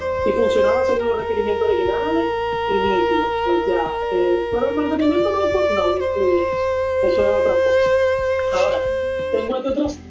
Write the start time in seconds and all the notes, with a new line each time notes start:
0.00 C5
0.99 A#4
5.00 D5
6.00 C5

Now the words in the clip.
y funcionaba según los requerimientos originales y nítido. Ya, eh, pero el mantenimiento no, no me incluye eso. Eso es otra cosa. Ahora, tengo este otro